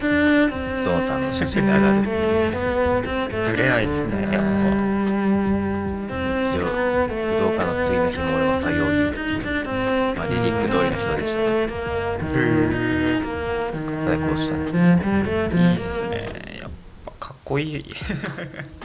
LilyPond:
\new Staff \with { instrumentName = "cello" } { \time 4/4 \tempo 4 = 118 d'4 c'2 g4 | a4 b4 c'8 a8 d'8 d8 | g1 | c'4 b4 a4 b4 |
c'4 d'4 dis'8 d'8 c'4 | ais4 c'8 ais8 a4 ais4 | dis4 dis'4 ais4 dis4~ | dis4 f8 g8 a8 f8 ais4 | }